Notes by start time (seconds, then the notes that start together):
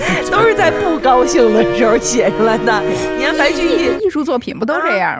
0.00 B3 D#4 F#4 D#5
0.49 G#4
0.99 A#3 F4 A#4 D5
1.97 D#3 F#4 D#5
2.99 D#4
3.50 C#4 F4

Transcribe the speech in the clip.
都是在不高兴的时候写出来的。你看白居易，艺术作品不都这样吗？